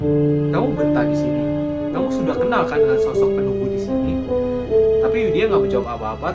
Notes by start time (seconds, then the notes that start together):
0.00 D3
0.76 D4
1.94 C4
2.34 B3
2.72 A3
3.13 G3
3.87 C4
4.28 B3
4.68 A3
5.48 G3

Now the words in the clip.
kamu betah di sini. Kamu sudah kenal kan dengan sosok penunggu di sini? Tapi Widya nggak menjawab apa-apa.